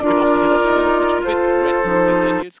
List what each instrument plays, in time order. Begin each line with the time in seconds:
0.00 bassoon D4, clarinet F4, oboe A#4, flute D5
0.63 bassoon D#4
1.21 bassoon F4, oboe A4, flute C5
1.83 bassoon F3, clarinet D#4